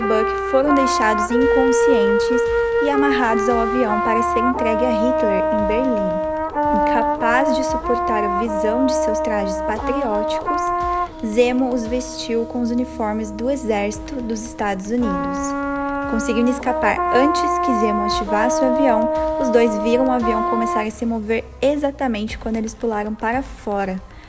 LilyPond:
\new Staff \with { instrumentName = "trombone" } { \time 4/4 \tempo 4 = 92 g'4 f'4 ais'2~ | ais'8 gis'8 g'4 f'4 dis'4~ | dis'2 d'4 dis'4 | f'4 dis'2 cis'8 dis'8 |
f'4 dis'2.~ | dis'2. cis'4~ | cis'4. dis'8 f'2 | dis'2. f'4 | }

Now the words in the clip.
e o Buck foram deixados inconscientes e amarrados ao avião para ser entregue a Hitler em Berlim. Incapaz de suportar a visão de seus trajes patrióticos, Zemo os vestiu com os uniformes do exército dos Estados Unidos. Conseguindo escapar antes que Zemo ativasse o avião, os dois viram o avião começar a se mover exatamente quando eles pularam para fora.